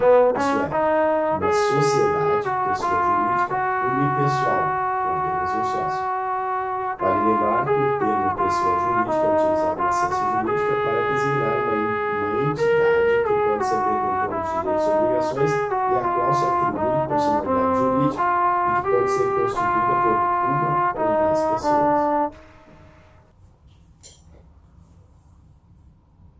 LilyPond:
\new Staff \with { instrumentName = "trombone" } { \time 4/4 \tempo 4 = 86 b8 cis'8 dis'4 gis'4. fis'8 | f'4 fis'2.~ | fis'2 f'4 gis'8 fis'8 | f'4 dis'4 f'8 fis'8 gis'4~ |
gis'2 ais'4 gis'8 fis'8~ | fis'8 e'8 dis'4 gis'8 fis'8 f'4 | dis'8 d'8 c'4 f'4 g'4 | f'2 dis'4 d'4 | }